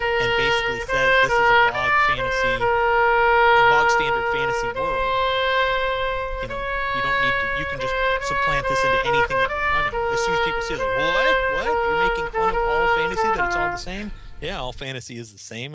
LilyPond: \new Staff \with { instrumentName = "oboe" } { \time 4/4 \tempo 4 = 139 ais'2 c''4 ais'4 | d''4 c''4 ais'2~ | ais'2. c''4~ | c''2. cis''4~ |
cis''2 c''4 cis''4 | c''4 ais'8 c''8 d''4 ais'4~ | ais'4 c''2 ais'4~ | ais'8 a'8 ais'4. a'8 f'4 | }